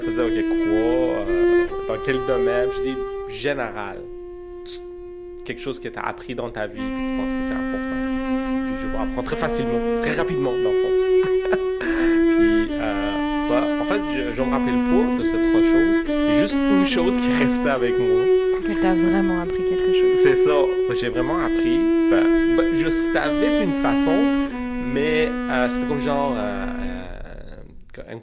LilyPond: \new Staff \with { instrumentName = "viola" } { \time 4/4 \tempo 4 = 71 e'4. f'8 g'2 | f'1 | c'2. ais4 | fis'2 e'4 d'4~ |
d'4 b4 e'4 d'8 cis'8 | b4 fis'4 e'4 fis'4~ | fis'4 e'2~ e'8 d'8 | cis'4 b2. | }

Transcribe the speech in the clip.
posé, OK, quoi? Dans quel domaine? Je dis, général. Quelque chose que tu as appris dans ta vie, puis tu penses que c'est important. Puis je vais apprendre très facilement, très rapidement, dans le fond. Puis, euh, bah, en fait, je ne me rappelle pas de ces trois choses, mais juste une chose qui restait avec moi. Qu'elle t'a vraiment appris quelque chose. C'est ça. J'ai vraiment appris. Ben, ben, je savais d'une façon, mais euh, c'était comme genre euh, euh, une